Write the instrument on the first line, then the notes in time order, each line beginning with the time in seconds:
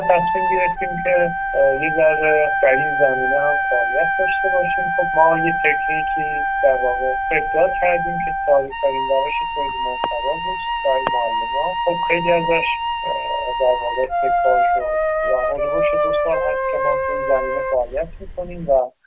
flute
0.00 A5
0.75 G5
8.69 A#5
14.08 F5
14.79 D#5
15.56 D5
16.31 C5